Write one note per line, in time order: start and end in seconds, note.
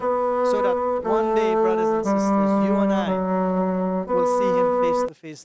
0.00 1.01 B3
1.04 2.03 A3
2.03 3.05 G3
3.05 4.06 F#3
4.06 5.08 B3